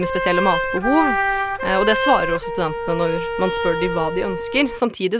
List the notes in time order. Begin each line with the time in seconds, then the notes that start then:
0.00 C5
0.81 G4
1.59 C5
2.41 A#4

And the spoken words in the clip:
med spesielle matbehov. Eh, og det svarer også studentene når man spør de hva de ønsker. Samtidig